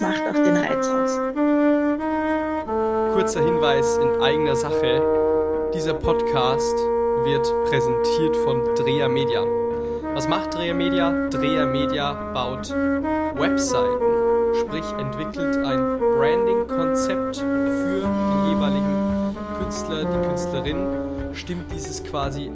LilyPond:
\new Staff \with { instrumentName = "bassoon" } { \time 4/4 \tempo 4 = 90 dis'8 d'8 c'4 d'4 dis'4 | a4 ais2 dis4~ | dis4 ais2.~ | ais2. dis'4 |
cis'4 c'4 gis4 cis'8 dis'8 | cis'8 b8 ais4 gis4 cis'8 c'8 | ais4 c'4 cis'4 g4~ | g4 gis4 f4 cis4 | }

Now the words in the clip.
macht auch den Reiz aus. Kurzer Hinweis in eigener Sache: Dieser Podcast wird präsentiert von Drea Media. Was macht Dreher Media? Dreher Media baut Webseiten, sprich entwickelt ein Branding-Konzept für den jeweiligen Künstler, die Künstlerin stimmt dieses quasi